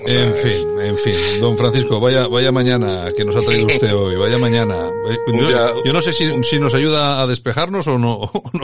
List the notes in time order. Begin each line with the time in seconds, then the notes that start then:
0.00 G#4
2.02 F#4
3.00 G#4
4.00 A#4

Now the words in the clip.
en fin, en fin. Don Francisco, vaya, vaya mañana que nos ha traído usted hoy, vaya mañana. Yo, no sé si, si, nos ayuda a despejarnos o no,